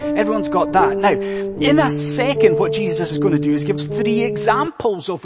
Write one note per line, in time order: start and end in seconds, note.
0.00 0.75 D4
0.78 1.55 G3
1.57 2.33 D3
2.33 3.11 A3
3.11 3.88 D3
3.88 4.66 G#3